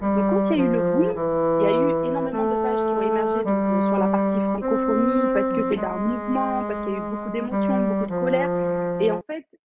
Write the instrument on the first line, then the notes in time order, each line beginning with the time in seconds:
bassoon
0.00 G3
0.56 F3
1.14 E3
2.32 A3
3.44 G3
4.60 C4
5.75 G#3
7.50 G3
8.09 F3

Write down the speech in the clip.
Donc, quand il y a eu le boom, il y a eu énormément de pages qui ont émergé donc, euh, sur la partie francophonie parce que c'était mmh un mouvement, parce qu'il y a eu beaucoup d'émotions, beaucoup de colère. Et en fait,